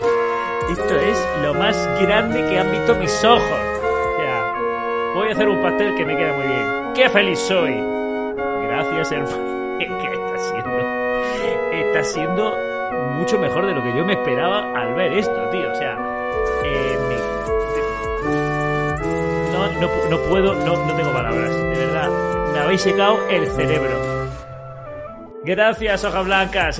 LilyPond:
<<
  \new Staff \with { instrumentName = "trumpet" } { \time 4/4 \tempo 4 = 79 cis''4 dis''4 f''4 fis''4 | dis''4 f''4 cis''4 dis''4 | f''4 fis''2 f''4 | fis''2 dis''4 e''4 |
fis''4 dis''2~ dis''8 e''8 | fis''4 d''2 cis''4 | d''4 e''2 f''4 | e''4 d''2 e''4 | }
  \new Staff \with { instrumentName = "horn" } { \time 4/4 ais'4 c''4 d''4 dis''8 cis''8 | c''2 ais'4 gis'4~ | gis'4 ais'4 gis'2 | fis'4 ais'4 b'2 |
cis''4 b'2. | cis''4 b'2 a'4~ | a'4 b'4 c''4. b'8 | c''2 b'4 c''4 | }
  \new Staff \with { instrumentName = "trombone" } { \time 4/4 f'4 fis'4 gis'4 ais'4 | gis'4 f'2 dis'4 | cis'2 dis'4 cis'4~ | cis'4 fis'2 gis'4 |
fis'1~ | fis'2 e'2 | fis'4 gis'4 a'8 g'8 f'4 | g'4 a'4 g'2 | }
  \new Staff \with { instrumentName = "tuba" } { \time 4/4 ais4 gis8 fis8 f4 dis4 | gis4 a4 ais4 c'4 | cis'4 ais4 c'4 cis'4 | ais4 fis4 b4 ais8 gis8 |
ais4 b2. | ais4 b8 a8 gis4 a4 | d4 e4 a4 d4 | e4 f4 g4 c4 | }
>>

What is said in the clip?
Esto es lo más grande que han visto mis ojos. O sea, voy a hacer un pastel que me quede muy bien. ¡Qué feliz soy! Gracias, hermano. Es que está siendo. Está siendo mucho mejor de lo que yo me esperaba al ver esto, tío. O sea, eh, me. No, no, no puedo, no, no tengo palabras. De verdad, me habéis secado el cerebro. Gracias, hojas blancas.